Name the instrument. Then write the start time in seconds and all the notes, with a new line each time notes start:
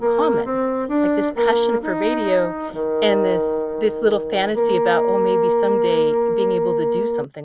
bassoon
0.00 A#3
0.45 C4
0.88 D4
1.36 A#3
1.82 D#4
2.73 D#3
4.54 A#3